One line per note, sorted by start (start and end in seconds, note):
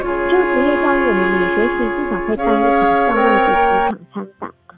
0.00 2.35 C#3
0.00 2.35 F4
0.00 2.34 C#5
0.06 2.37 G#4
2.35 3.13 C#4
2.35 3.12 G#4
2.35 3.91 C#5
2.35 3.14 F5
3.12 3.52 C4
3.12 3.89 A#4
3.12 3.91 G5
3.52 3.91 A#3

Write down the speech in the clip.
就职业教育，我们每学期至少会办一场校外的职场参访，